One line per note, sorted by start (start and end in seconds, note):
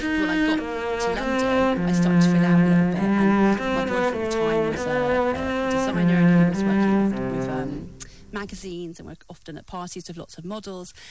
0.00 0.58 D#4
0.58 1.17 A#3
1.19 1.76 C4
1.76 2.95 F3
2.98 3.58 G3
3.58 3.87 C4
3.87 4.12 B3
4.12 4.72 A3
4.76 5.35 B3
5.35 5.93 C4
5.93 6.52 F3
6.53 7.11 G3
7.11 7.70 C3